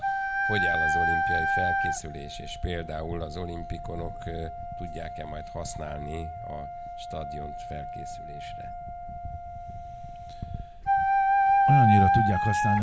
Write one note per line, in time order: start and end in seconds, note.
0.00 1.95 G5
1.95 10.81 F5
10.85 12.30 G5
12.30 12.79 G#5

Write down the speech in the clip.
Hogy áll az olimpiai felkészülés, és például az olimpikonok tudják-e majd használni a stadiont felkészülésre? Olyannyira tudják használni